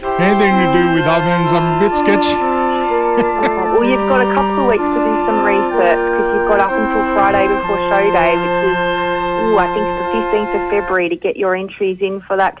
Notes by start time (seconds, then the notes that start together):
0.00 E4 G4 C5 G5
0.49 C4 E4
0.92 F4 A5
1.43 E4
1.90 D4 D5
2.39 C4
2.88 A#3
3.33 A3
3.80 G3 G4 A#5
4.74 D4 F4 A5
5.27 C4
5.70 A#3 G5
6.66 C4 E4 C5
7.62 F3 F4 A5
10.01 F4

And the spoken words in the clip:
anything to do with ovens, I'm a bit sketchy. Oh, well, you've got a couple of weeks to do some research because you've got up until Friday before show day, which is, oh, I think it's the 15th of February to get your entries in for that